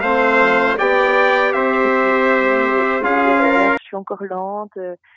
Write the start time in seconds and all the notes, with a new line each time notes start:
0.00 A3 C4 C5 F5
0.77 B3 G4 D5 G5
1.52 C4 C5 E5
3.01 C#4 F4 G#4 F5
3.42 A#4